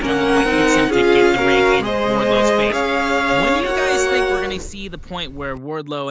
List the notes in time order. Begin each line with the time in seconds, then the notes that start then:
0.00 A#3 C#4 A#4 F#5
0.44 C4 D#4
0.88 C#4 F4 G#4 F5
1.36 F#4 A#4
1.79 G#3 G#4 D#5
1.85 C5
2.71 C#4 C#5 F5
3.63 A#3 F#4 F#5